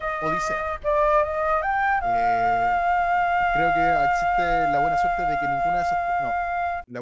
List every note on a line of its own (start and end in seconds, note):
0.00 0.79 D#5
0.83 1.23 D5
1.23 1.62 D#5
1.62 2.00 G5
2.00 6.84 F5